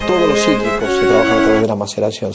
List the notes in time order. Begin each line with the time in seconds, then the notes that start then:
0.00 G#3 G#4 C5 D#5
0.64 E5
0.80 C#4 F#4 C#5 F#5
1.22 E4